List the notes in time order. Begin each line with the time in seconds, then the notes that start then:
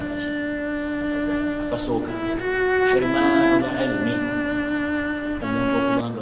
0.00 D4
2.08 E4
2.39 F#4
3.01 E4
3.61 D4
5.41 C#4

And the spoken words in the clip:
amaki. Amazambi akasooka. Hirmanu lilmi omuntu okubanga